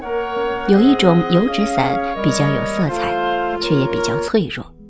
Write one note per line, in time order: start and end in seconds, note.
0.00 0.72 A#3
0.00 0.72 A#4
0.00 0.72 C#5
0.00 1.43 F#5
0.72 1.44 C4
0.72 2.14 G#4
0.72 1.79 D#5
1.45 2.15 C#4
1.45 2.15 F5
1.81 2.86 C#5
2.14 2.87 G3
2.14 2.85 A#4
2.14 2.86 D#5
2.86 3.60 A3
2.86 4.29 F4
2.86 3.58 C5
2.86 3.58 F5
3.59 4.29 A#3
3.59 4.29 A#4
3.59 4.29 C#5